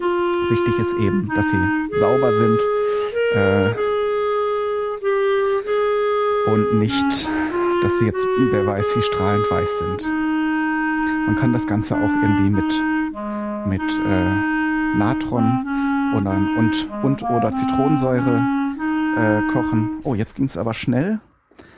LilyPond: \new Staff \with { instrumentName = "clarinet" } { \time 4/4 \tempo 4 = 96 f'2 dis'4 gis'4~ | gis'4 ais'4 gis'2 | g'4 gis'2 cis'8 dis'8 | f'4 fis'4 gis'2 |
dis'2. d'4 | dis'4 gis4 dis'2~ | dis'8 c'8 cis'4 dis'4 gis8 ais8 | c'4 cis'4 dis'2 | }